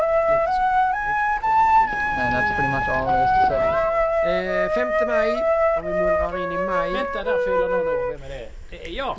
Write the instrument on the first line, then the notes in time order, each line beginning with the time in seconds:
flute
0.00 E5
0.46 F#5
0.92 G#5
1.41 A5
1.86 G#5
3.04 F#5
3.49 E5
4.44 D#5
5.34 E5
5.81 D#5
6.30 C#5
7.23 B4